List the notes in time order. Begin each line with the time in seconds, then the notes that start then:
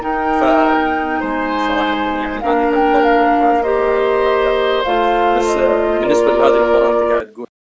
0.00 D#4 A#4 G5
1.20 G#3 C5 G#5
2.40 A#3 D4 A#4 F5
2.74 G5
3.04 F5
3.62 G4 C5 D#5
4.83 A3 F4 F5
5.45 D#5
6.01 A#3 A#4 D5